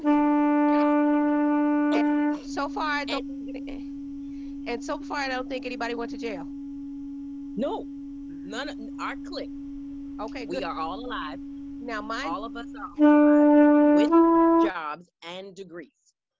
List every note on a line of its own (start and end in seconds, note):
0.00 2.35 D4
2.36 12.95 C#4
12.95 14.08 D4
14.08 14.67 E4